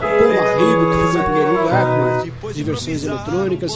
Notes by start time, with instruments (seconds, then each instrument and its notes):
0.00 tuba G#3, trombone G#4, horn B4, trumpet E5
0.29 tuba F#3, trumpet D#5
0.57 tuba E3, trumpet C#5
1.14 tuba F#3, trombone F#4, horn A#4
1.55 trombone E4
1.70 tuba B2, trombone D#4, horn F#4, trumpet B4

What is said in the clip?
Com o Arrigo, que ficou em primeiro lugar, com diversões eletrônicas.